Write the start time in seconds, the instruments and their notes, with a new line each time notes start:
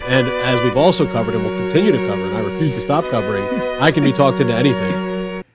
0.00 cello B3, viola F#4, violin B4 D5
0.74 cello F#3, violin A#4 C#5
2.97 cello B3, violin B4 D#5
3.92 cello F#3, violin A#4 C#5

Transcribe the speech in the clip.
And as we've also covered and will continue to cover, and I refuse to stop covering, I can be talked into anything,